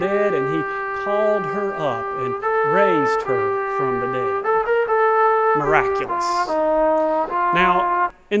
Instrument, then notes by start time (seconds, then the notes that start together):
trombone
0.00 G4
2.42 A4
3.25 G4
4.44 A4
4.65 A#4
4.87 A4
5.64 G4
6.08 F4
6.47 D#4
7.29 F4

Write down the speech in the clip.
dead and he called her up and raised her from the dead. Miraculous. Now, in